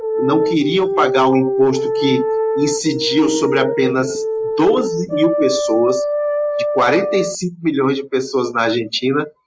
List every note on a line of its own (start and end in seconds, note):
0.00 0.57 A4
0.59 1.69 G4
1.69 2.82 A4
2.84 3.97 A#4
3.99 5.09 A4
5.09 7.35 D5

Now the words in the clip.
não queriam pagar o imposto que incidiu sobre apenas 12 mil pessoas, de 45 milhões de pessoas na Argentina,